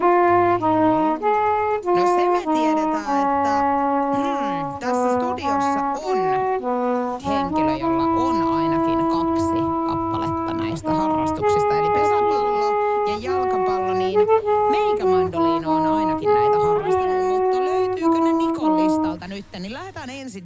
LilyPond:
\new Staff \with { instrumentName = "saxophone" } { \time 4/4 \tempo 4 = 100 f'4 dis'4 gis'4 f'4 | dis'4 cis'2. | b4 cis'4 fis'4 b4 | cis'8 dis'8 e'2.~ |
e'2 dis'4 gis'4~ | gis'2 fis'4. gis'16 a'16 | gis'4 fis'8 e'8 dis'4 gis'4 | fis'2 e'4 dis'4 | }